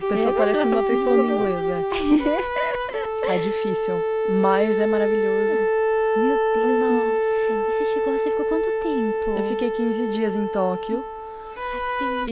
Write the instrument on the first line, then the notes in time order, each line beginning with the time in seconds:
violin
0.00 G4
2.19 B4
2.91 A4
11.56 B4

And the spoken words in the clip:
A pessoa É, parece que não tá falando inglês, é. é difícil, mas é maravilhoso. Meu Deus. mano. Nossa. E você chegou lá, você ficou quanto tempo? Eu fiquei 15 dias em Tóquio Ai, que delícia.